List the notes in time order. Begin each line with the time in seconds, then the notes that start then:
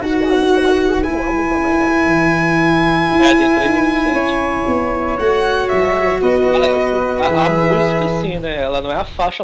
0.00 D#4 F#4 B4 F#5
1.03 E4 G#5
2.05 E3
3.10 E4
3.62 D#4
4.11 C#4 C#5
4.66 B3
5.18 A3 F#4 F#5
5.68 F#3 E5
6.20 B3 B4 D#5
7.22 E3 G#4 E5